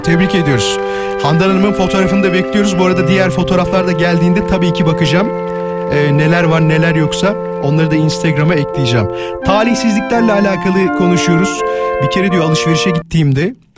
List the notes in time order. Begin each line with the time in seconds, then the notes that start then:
0.00 G3 G4 B4 G5
1.46 C4 C5 E5
2.91 C3
3.28 F5
3.61 F3 A4
8.73 F4
9.41 C4 E4 G5
10.12 F3 F4 A5
10.84 D4 F5
10.91 A4
11.54 A3 C5
12.28 A#3 A#4 D5